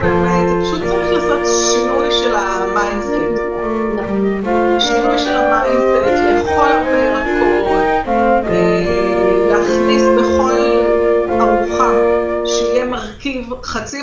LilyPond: <<
  \new Staff \with { instrumentName = "flute" } { \time 4/4 \tempo 4 = 149 c''2 d''2~ | d''1~ | d''2~ d''8 dis''8 f''4~ | f''4 g''4 dis''4 f''4 |
g''4 gis''2 g''4 | f''4 dis''4 d''2 | c''2 d''2 | f''4 d''2. | }
  \new Staff \with { instrumentName = "horn" } { \time 4/4 a'2 ais'2~ | ais'1~ | ais'2. c''4 | ais'8 c''8 d''4 c''4. ais'8~ |
ais'4 c''4 ais'2 | c''4 a'4 ais'2 | c''2 ais'2 | c''4 ais'2. | }
  \new Staff \with { instrumentName = "viola" } { \time 4/4 f'1~ | f'1~ | f'2 g'4 f'4 | d'2 g'4 f'4 |
dis'2 f'4 dis'4 | c'4 f'2.~ | f'1~ | f'1 | }
  \new Staff \with { instrumentName = "double bass" } { \time 4/4 f2 ais2~ | ais1~ | ais4 a4 g4 a4 | ais4 b4 c'4 d'4 |
dis'4 c'4 d'4 dis'4 | a4 f4 ais2 | a2 ais2 | a4 ais2. | }
>>